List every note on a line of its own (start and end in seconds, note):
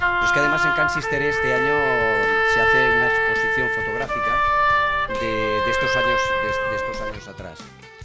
0.00 1.01 F4
1.02 4.07 A4
4.07 5.08 D5
5.08 7.11 C5